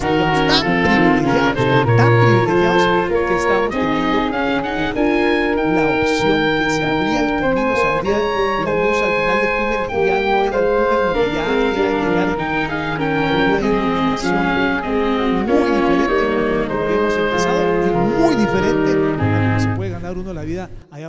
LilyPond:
<<
  \new Staff \with { instrumentName = "oboe" } { \time 4/4 \tempo 4 = 97 ais'4 a'4 ais'8 c''8 cis''4 | c''4 cis''4 dis''4 f''8 fis''8 | gis''4 g''2.~ | g''16 gis''8. ais''4 gis''2 |
g''4 f''2. | g''8 f''8 g''4 dis''4 f''4 | dis''4 cis''2 c''4~ | c''4 ais'2 gis'4 | }
  \new Staff \with { instrumentName = "flute" } { \time 4/4 fis'4 f'4. a'8 ais'4 | a'4 ais'4 gis'2 | ais'1 | c''4 cis''4 c''2 |
g'4 c''4 ais'2~ | ais'8 gis'8 ais'4 gis'2~ | gis'8 fis'8 f'4 dis'2 | f'2 dis'2 | }
  \new Staff \with { instrumentName = "viola" } { \time 4/4 dis'8 cis'8 c'4 cis'8 dis'8 f'4~ | f'2 dis'4 cis'8 dis'8 | f'4 dis'2.~ | dis'1~ |
dis'2 d'8 c'8 d'4 | dis'4 cis'4 c'4 cis'4 | c'4 cis'4 ais4 gis4~ | gis2 g4 c'4 | }
  \new Staff \with { instrumentName = "tuba" } { \time 4/4 dis4 f8 dis8 cis8 c8 ais,4 | f4 ais4 c'4 cis'4 | d'4 dis'4 dis4 dis'8 d'8 | c'8 ais8 gis8 g8 gis2 |
ais4 gis4 ais8 gis8 g8 f8 | dis4. f16 g16 gis4 f8 fis8 | gis4 ais4 g4 gis4 | f4 cis4 dis4 gis,4 | }
>>